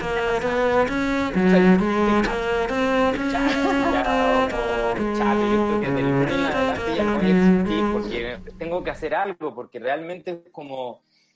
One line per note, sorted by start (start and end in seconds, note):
0.00 0.42 A#3
0.42 0.87 B3
0.88 1.33 C#4
1.35 1.79 F#3
1.79 2.24 G#3
2.25 2.69 A#3
2.69 3.14 C4
3.16 4.05 C#4
4.05 4.50 C4
4.50 4.95 A#3
4.97 5.83 G#3
5.83 6.28 C#3
6.29 6.52 C#4
6.52 6.75 C4
6.76 6.97 A#3
6.97 7.19 G#3
7.20 7.65 F#3
7.65 8.10 G#3